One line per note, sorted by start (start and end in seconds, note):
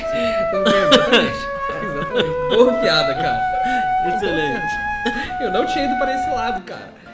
0.00 0.53 E5
0.53 1.05 D5
1.05 2.09 C#5
2.09 2.62 B4
2.64 3.14 E5
3.14 4.19 F#5
4.19 5.24 G#5
5.27 6.58 F#5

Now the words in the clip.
Não, é, Exatamente. Exatamente. Boa piada, cara. Excelente. Eu não tinha ido para esse lado, cara.